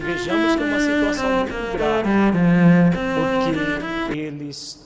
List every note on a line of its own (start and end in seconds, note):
0.00 0.29 F4
0.29 0.57 E4
0.57 1.16 D4
1.16 1.46 C4
1.50 1.78 A#3
1.78 2.04 A3
2.04 2.33 G3
2.33 2.92 F3
2.95 3.53 C4
3.54 3.80 D4
3.80 4.10 E4